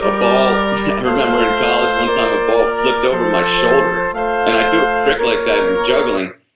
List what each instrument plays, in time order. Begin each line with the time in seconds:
0.00 bassoon G3, clarinet G4, oboe A#4, flute D5
1.03 bassoon A3, clarinet F4, oboe C5, flute F5
2.05 bassoon A#3, flute D5
2.57 oboe A#4
3.11 bassoon F3, oboe A4, flute C5
4.12 bassoon A3, oboe C5, flute F5
5.18 bassoon A#3, oboe A#4, flute C#5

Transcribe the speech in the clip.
a, ball. I remember in college one time a ball flipped over my shoulder, and I do a trick like that in juggling.